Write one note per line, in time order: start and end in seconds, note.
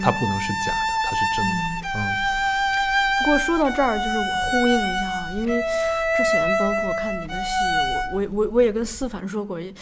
0.00 1.82 A5
1.82 3.64 G5
3.64 5.46 F#5
5.48 7.27 E5
7.27 8.18 F#5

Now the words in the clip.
它不能是假的，它是真的，嗯。不过说到这儿，就是我呼应一下啊，因为之前包括看你的戏，我我我我也跟思凡说过，